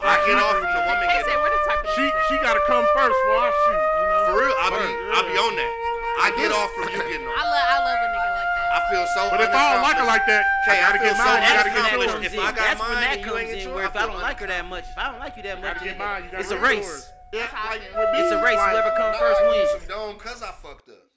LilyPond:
\new Staff \with { instrumentName = "flute" } { \time 4/4 \tempo 4 = 97 d''4 f''4 d''4 dis''4 | d''4 c''8 d''8 dis''4 c''8 ais'8~ | ais'1 | f''1 |
g''2. fis''4~ | fis''1~ | fis''1~ | fis''4 e''2 d''4 | }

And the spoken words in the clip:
Right. I get off from the woman. They said we're the type of she she got to come first before I shoot. You know, for real. I'll be I'll be on that. I get off from you getting off. I love, I love a nigga like that. I feel so. But if I don't like her like that, okay, I gotta get mine. You gotta get yours. If I got that's mine, when that comes in. Where if I don't like her that much, if I don't like you that much, you gotta get mine. it's a race. Yeah, like with me, it's a race. Like, Whoever comes first wins. Some dome, cause I fucked up.